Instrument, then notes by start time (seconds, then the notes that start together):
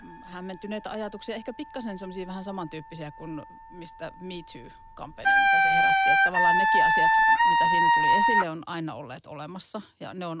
trumpet
0.00 A5
5.24 G5
6.33 A5
7.37 A#5